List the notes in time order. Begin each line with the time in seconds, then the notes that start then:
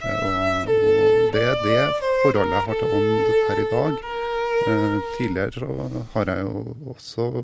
0.00 E5
0.66 A4
1.33 D5
2.00 C5
2.34 A#4
2.68 A4
4.01 A#4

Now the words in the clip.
og, og det er det forholdet jeg har til ånd per i dag. Eh, tidligere så har jeg jo også